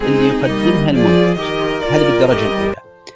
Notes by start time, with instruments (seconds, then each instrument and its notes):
0.00 cello G#3, viola C4, violin D#4 G#4
0.45 cello G3, viola A#3, violin D#5
0.91 cello F3, viola F4, violin G#4 D5
1.34 cello D#3, viola G4, violin A#4 D#5
1.80 cello A#3, viola F4, violin D5
2.26 cello A3, viola G4, violin D#5
2.50 cello G3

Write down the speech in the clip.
اللي يقدمها المنتج. هذه بالدرجة الأولى.